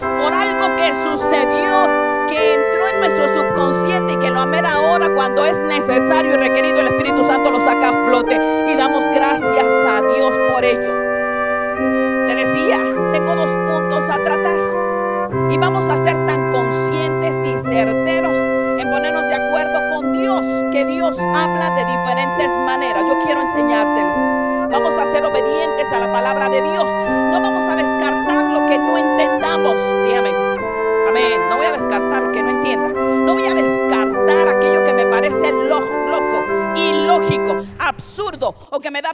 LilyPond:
<<
  \new Staff \with { instrumentName = "trumpet" } { \time 4/4 \tempo 4 = 51 c''4 d''4 e''4 d''4~ | d''4 dis''4 f''4 g''4 | f''8 dis''8 d''4 dis''4 d''4~ | d''4 c''2 e''4 |
g''4 e''4 a''2~ | a''4 ais''2 a''4~ | a''4 g''4 c''4 d''4 | e''4 d''4 c''2 | }
  \new Staff \with { instrumentName = "horn" } { \time 4/4 g'2 c''2 | b'4 c''4 ais'2 | c''4 d''4 c''2 | b'4 g'2 c''4 |
d''4 c''2. | d''2 dis''2 | d''8 c''8 b'4 a'4 g'4~ | g'2~ g'8 fis'8 g'4 | }
  \new Staff \with { instrumentName = "trombone" } { \time 4/4 e'4 d'4 a'2 | g'2 f'4 dis'8 d'8 | c'4 g'2 gis'4 | g'8 f'8 e'2 g'4~ |
g'2 f'2~ | f'4 g'2. | fis'4 g'4 e'8 f'8 e'8 d'8 | c'4 b4 c'8 d'8 e'4 | }
  \new Staff \with { instrumentName = "tuba" } { \time 4/4 c'4 b4 a8 g8 f4 | g4 c'4 d'4 dis'4 | a4 b4 c'4 f4 | g4 c2 c'4 |
b4 c'4 f4 f'8 e'8 | d'8 c'8 ais8 a8 g4 c'4 | d'4 g4 a4 b4 | c'4 g4 a4 g4 | }
>>